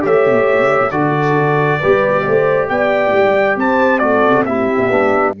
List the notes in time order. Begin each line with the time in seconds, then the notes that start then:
0.00 A3 G4 C#5 E5
0.90 D3 F#4 A4 D5
1.79 G3 G4 B4
2.24 A3 C5
2.68 B3 D5 G5
3.12 G3
3.56 C4 C5 A5
3.98 F#4 A4 D5
4.45 E4 G4 E5
4.88 B3 D4